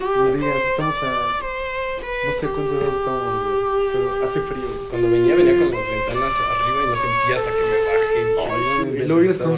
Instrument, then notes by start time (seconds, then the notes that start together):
viola
0.00 G4
0.41 C5
0.80 D5
1.41 C5
2.02 B4
2.43 G4
4.93 F4
5.72 C5
6.14 D5
6.94 C#5
7.34 A4
8.49 C#5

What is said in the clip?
No digas, estamos a... No sé cuántos grados estamos, güey. Pero hace frío. Cuando venía, venía con las ventanas arriba y no sentía hasta que me bajé. Dije, Ay, no, sí, no Lo con un horrible.